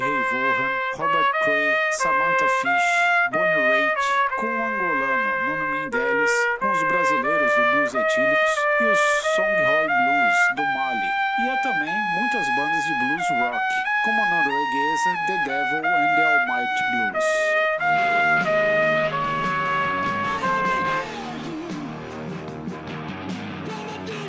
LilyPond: \new Staff \with { instrumentName = "trumpet" } { \time 4/4 \tempo 4 = 91 c''4. cis''8 dis''4 c''4 | f''4 dis''4 cis''8 c''4.~ | c''4 ais'4 c''4 d''4 | dis''4 d''4 dis''4 f''4 |
g''2 gis''2 | f''8 fis''8 gis''4 ais''4 gis''8 fis''8 | f''4 fis''4 dis''4 f''4 | dis''4 cis''2 c''4 | }